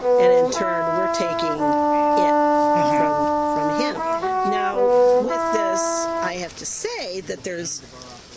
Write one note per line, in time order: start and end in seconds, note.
0.00 0.53 B3
0.54 1.58 E4
1.58 3.94 D4
3.96 4.21 E4
4.21 4.73 F#4
4.73 5.26 B3
5.28 6.34 E4